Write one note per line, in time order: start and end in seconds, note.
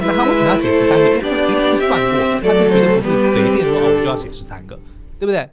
0.00 0.59 G#3
0.00 1.21 E4
0.00 0.62 B4
0.00 0.60 E5
0.59 1.19 A3
0.59 1.20 A4
0.59 1.21 C5
1.20 1.81 B3
1.20 1.82 D4
1.20 2.40 G4
1.20 1.79 D5
1.79 2.41 C4
1.79 2.42 C4
1.79 2.39 E5
2.41 2.99 F#3
2.41 3.02 A3
2.41 3.03 A4
2.41 2.69 D5
2.69 2.99 C5
2.99 3.59 G3
2.99 3.32 B3
2.99 4.25 G4
2.99 3.62 B4
3.32 3.60 C4
3.59 4.19 D3
3.59 4.21 D4
3.59 4.22 A4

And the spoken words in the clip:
那他为什么要写十三个？因为这个一定是算过的，他这绝对不是随便说哦，我就要写十三个，对不对？